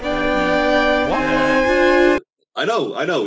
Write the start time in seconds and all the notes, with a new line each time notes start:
0.00 B3 D4 D5 G5
1.09 C4 D#4 C5 G#5
1.65 D4 F4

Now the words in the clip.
Uh, he what uh, I know, I know.